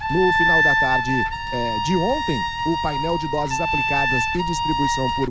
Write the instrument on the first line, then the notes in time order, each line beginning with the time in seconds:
oboe
0.00 A5
1.31 A#5
3.50 A5
4.38 A#5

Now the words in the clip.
No final da tarde eh, de ontem, o painel de doses aplicadas e distribuição por